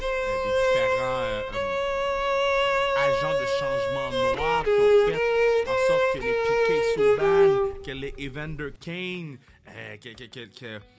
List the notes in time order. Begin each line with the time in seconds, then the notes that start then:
0.00 C5
1.52 C#5
4.10 C5
4.38 A#4
4.64 G#4
5.13 A#4
5.65 C5
6.20 A#4
6.96 G#4
7.19 G4